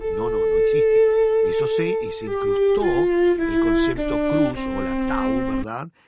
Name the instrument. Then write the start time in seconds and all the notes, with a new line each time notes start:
viola
0.00 A4
2.26 G4
2.81 F4
3.38 E4
3.97 D4
4.54 C4